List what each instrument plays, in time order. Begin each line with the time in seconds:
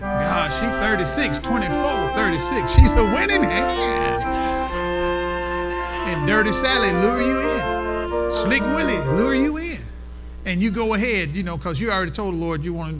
0.00 bassoon G3, clarinet B3, oboe G4, flute D5
0.44 bassoon C3, clarinet C4, flute E5
1.17 clarinet D4
1.41 bassoon C4, clarinet E4, oboe C5, flute G5
1.66 bassoon D4, clarinet F4
1.87 bassoon E4, clarinet G4
2.11 bassoon C4, clarinet E4
2.33 clarinet F4, bassoon F4, flute A5
2.59 bassoon E4
2.80 bassoon D4, clarinet E4, oboe E5
3.03 bassoon C#4
3.28 bassoon D4, clarinet F4, oboe A4, flute F5
3.53 bassoon C4
3.75 bassoon A#3, oboe D5, flute G5
4.19 bassoon C4, clarinet E4, oboe C5
4.68 bassoon F3, clarinet F4, flute A5
5.76 bassoon F4
5.96 bassoon E4
6.20 bassoon D4, oboe D5
6.43 bassoon C4
6.67 bassoon B3, clarinet G4, flute G5
6.92 flute F5
7.13 bassoon C4, oboe C5, flute D#5
7.42 bassoon A#3
7.58 bassoon A3, clarinet F4, flute F5
7.84 flute D#5
8.09 bassoon A#3, oboe A#4, flute D5
8.33 bassoon A3
8.55 bassoon G3, clarinet D#4, flute D#5
8.79 clarinet F4
9.02 bassoon D#3, clarinet G4, flute C5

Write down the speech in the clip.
God, she 36, 24, 36. She's a winning hand. And Dirty Sally lure you in. Slick Willie lure you in. And you go ahead, you know, because you already told the Lord you want him